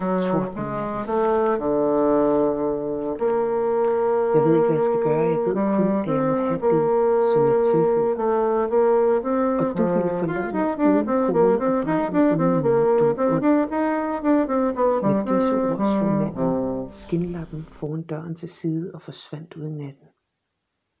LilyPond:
\new Staff \with { instrumentName = "bassoon" } { \time 4/4 \tempo 4 = 114 fis4 gis4 a4 d4~ | d2 ais2~ | ais2~ ais8 g4 c'8~ | c'8 ais2. a8~ |
a8 ais4 c'4 f4 f'8 | dis'8 d'8 c'8 ais8 c'8 dis'8 d'8 c'8 | ais4 c'8 d'8 dis'4 d'8 c'8 | b8 g8 c'4 g4 c4 | }